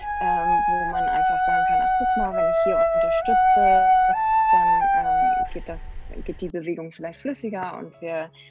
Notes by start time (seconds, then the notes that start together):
0.00 G#5
0.91 F#5
2.30 E5
3.21 F#5
4.12 A5
4.80 G5
5.02 F#5